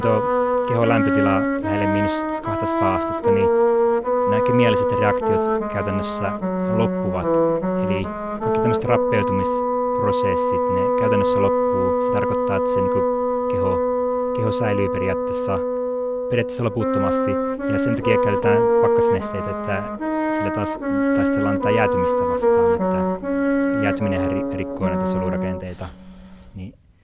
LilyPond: \new Staff \with { instrumentName = "bassoon" } { \time 4/4 \tempo 4 = 75 b4 cis'4 dis'4 e'4 | ais4 b4. a8 gis4 | fis4 e8 fis8 gis8 a8 b4~ | b1~ |
b1~ | b4 c'4 cis'8 b8 ais4 | gis4 dis'4 cis'4 b4 | ais8 fis8 cis'4 cis4 fis4 | }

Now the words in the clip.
tuo kehon lämpötila lähelle miinus 200 astetta, niin nämä kemialliset reaktiot käytännössä loppuvat. Eli kaikki tämmöiset rappeutumisprosessit, ne käytännössä loppuu. Se tarkoittaa, että se niin kuin keho, keho säilyy periaatteessa, periaatteessa loputtomasti. Ja sen takia käytetään pakkasnesteitä, että sillä taas taistellaan tätä jäätymistä vastaan, että jäätyminen rikkoo näitä solurakenteita, niin